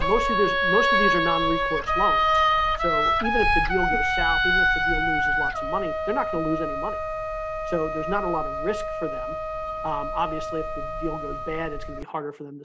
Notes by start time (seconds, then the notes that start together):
0.00 C#5
1.86 D#5
2.78 E5
3.23 G#5
3.69 F#5
5.54 D#5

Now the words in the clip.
And most of these most of these are non-recourse loans. So even if the deal goes south, even if the deal loses lots of money, they're not going to lose any money. So there's not a lot of risk for them. Um, obviously, if the deal goes bad, it's going to be harder for them to